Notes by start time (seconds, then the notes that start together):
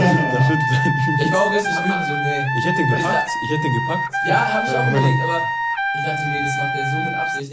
0.00 A5
1.63 G5
2.45 A5
3.26 A#5
4.12 G5
4.94 A#5
5.76 G5